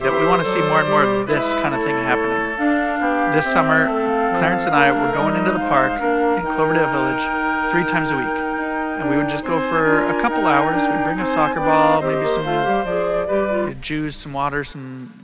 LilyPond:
<<
  \new Staff \with { instrumentName = "flute" } { \time 4/4 \tempo 4 = 140 e''4 d''2 e''4 | cis''2 f''2 | e''4. f''2~ f''8 | dis''4 f''2 g''4~ |
g''1~ | g''2 gis''2 | g''2 gis''4 g''8 f''8 | dis''4 f''4 d''2 | }
  \new Staff \with { instrumentName = "oboe" } { \time 4/4 c''2. b'4 | a'2. g'4~ | g'4 a'2 ais'4~ | ais'4 c''4 ais'2~ |
ais'1~ | ais'2 c''4 ais'4~ | ais'2 c''4 d''4 | c''2. b'4 | }
  \new Staff \with { instrumentName = "clarinet" } { \time 4/4 g'4 a'4 g'4 e'4~ | e'2 d'2 | c'2. d'4 | dis'2 d'4 dis'4~ |
dis'1~ | dis'2. f'4 | dis'2. d'4 | g'4 f'8 g'8 gis'4 g'8 f'8 | }
  \new Staff \with { instrumentName = "bassoon" } { \time 4/4 e4 fis4 g4 gis4 | a2 d'4 b4 | c'4 a4 f4 ais8 a8 | g4 gis4 ais4 dis4~ |
dis1 | dis'4 d'4 c'4 d'4 | dis'4 d'4 c'4 b4 | c'8 ais8 a8 g8 f4 g4 | }
>>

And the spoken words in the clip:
That we want to see more and more of this kind of thing happening. This summer, Clarence and I were going into the park in Cloverdale Village three times a week. And we would just go for a couple hours. We'd bring a soccer ball, maybe some juice, some water, some